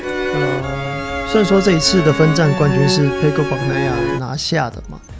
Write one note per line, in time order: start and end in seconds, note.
0.00 0.60 D4
0.00 0.60 F#4
0.00 0.61 B4
0.00 0.62 F#5
0.60 1.80 C#4
0.60 1.82 G#4
0.60 3.90 C#5
0.60 1.82 F5
1.82 2.09 A3
1.82 2.42 C#4
1.82 2.42 F#5
2.09 2.39 G#3
2.42 2.99 F#3
2.42 3.60 F#4
2.42 3.02 A5
2.99 3.59 C#4
2.99 4.19 G#5
3.60 4.19 C#3
3.60 4.19 F4
3.90 4.19 B4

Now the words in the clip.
呃，虽然说这一次的分站冠军是 Pecco Bagnaia 拿下的嘛，